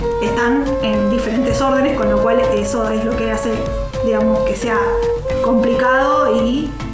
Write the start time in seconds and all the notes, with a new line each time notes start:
0.00 A#4
0.65 C5
1.33 C#5
1.94 C5
2.59 C#5
3.92 C5
4.58 A#4
5.21 C5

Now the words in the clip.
están en diferentes órdenes, con lo cual eso es lo que hace, digamos, que sea complicado y,